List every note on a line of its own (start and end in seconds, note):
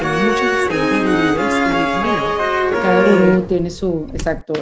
0.00 0.68 A#3
0.00 0.67 F#4
0.00 0.69 C#5
0.00 0.69 F#5
0.68 1.36 C4
0.68 1.35 D#4
0.68 1.70 G#4
0.68 1.04 G#5
1.05 1.38 F#5
1.36 2.03 C#4
1.36 1.71 F4
1.36 2.04 F5
1.71 2.39 G#4
1.71 2.38 C#5
2.04 2.71 G#3
2.04 2.71 D#5
2.38 2.72 F#4
2.38 2.72 C5
2.71 3.41 A#3
2.71 3.40 F4
2.71 3.41 A#4
2.71 3.38 C#5